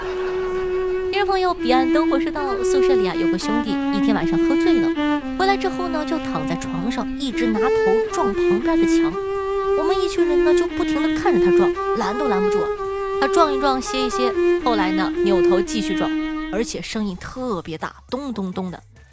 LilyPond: \new Staff \with { instrumentName = "viola" } { \time 4/4 \tempo 4 = 115 fis'2. e'4~ | e'8 fis'16 g'16 fis'4 e'8 d'8 cis'4 | e'4. d'8 c'2~ | c'2 e'8 a'4 g'8 |
f'8 e'4 g'2 f'8~ | f'8 dis'4 f'4 g'8 gis'4~ | gis'8 g'2 gis'8 g'8 f'8 | dis'4 f'4 dis'2 | }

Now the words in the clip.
听众朋友，彼岸灯火说到宿舍里啊，有个兄弟一天晚上喝醉了，回来之后呢，就躺在床上，一直拿头撞旁边的墙。我们一群人呢，就不停的看着他撞，拦都拦不住啊。他撞一撞，歇一歇，后来呢，扭头继续撞，而且声音特别大，咚咚咚的。